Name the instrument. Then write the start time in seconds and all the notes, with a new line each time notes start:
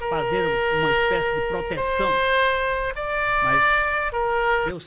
oboe
0.00 A#4
1.76 C5
2.95 D5
4.12 A#4